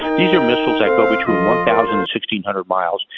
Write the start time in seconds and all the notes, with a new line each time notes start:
0.00 D#4 A#4 G5
0.82 A3 C4 C5 F5
1.26 F3 F4 A4 D#5
1.66 A#3 A#4 D5
1.87 A4 C5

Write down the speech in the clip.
these are missiles that go between 1,000 and 1,600 miles.